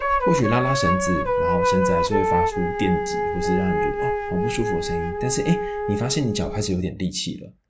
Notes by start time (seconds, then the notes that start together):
0.00 C#5
0.19 B4
0.42 C#5
1.25 B4
2.10 A4
2.51 G#4